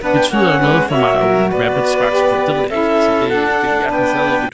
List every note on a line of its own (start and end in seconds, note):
0.00 0.28 B3
0.00 0.30 D4
0.00 0.31 B4
0.00 0.14 F#5
0.14 0.29 G5
0.28 0.58 A#3
0.28 0.90 C#4
0.28 0.60 C#5
0.28 0.90 F#5
0.60 0.88 G#3
0.60 0.88 B4
0.88 1.18 A#3
0.88 2.09 F#4
0.88 1.18 C#5
0.88 1.50 E5
1.20 1.51 F#3
1.20 1.50 A#4
1.50 2.70 B3
1.50 2.69 B4
1.50 2.69 D5
2.09 2.69 G4
2.69 3.30 C#4
2.69 3.30 E4
2.69 3.89 A4
2.69 3.29 E5
3.29 4.49 D4
3.29 3.89 D4
3.29 3.89 F#5
3.89 4.49 B3
3.89 4.49 B4
3.89 4.49 G5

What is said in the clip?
betyder noget for mig jo Rapid Sparks of Hope, det ved jeg ikke. Altså, det, det, jeg har stadig ikke et